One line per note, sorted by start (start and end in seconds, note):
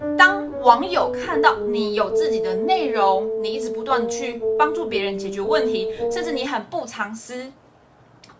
0.00 0.49 D4
0.49 1.00 C#4
1.00 1.26 B3
1.31 1.55 A3
1.55 2.07 G#3
2.08 3.89 A3
3.89 4.39 A#3
4.39 4.91 A3
4.91 5.43 G3
5.44 5.95 A3
5.98 6.46 A#3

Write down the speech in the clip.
当网友看到你有自己的内容，你一直不断的去帮助别人解决问题，甚至你很不藏私，